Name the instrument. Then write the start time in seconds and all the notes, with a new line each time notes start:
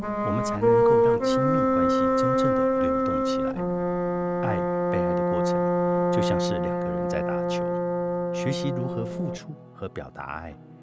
bassoon
0.00 G#3
0.60 A#3
1.18 C4
3.55 F3